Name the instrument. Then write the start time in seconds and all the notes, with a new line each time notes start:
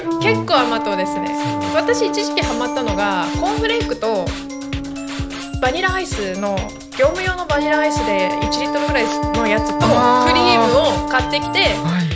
saxophone
0.00 E4
0.47 D4
3.97 C#4
7.50 D4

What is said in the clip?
結構甘党ですね。私一時期ハマったのがコーンフレークとバニラアイスの 業務用のバニラアイスで1リットルぐらいのやつとクリあーームを買ってきては